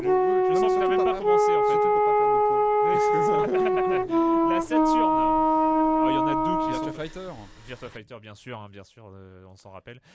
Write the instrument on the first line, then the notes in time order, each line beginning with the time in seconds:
saxophone
0.00 F#4
1.21 G#4
3.47 F#4
4.05 E4
4.66 D#4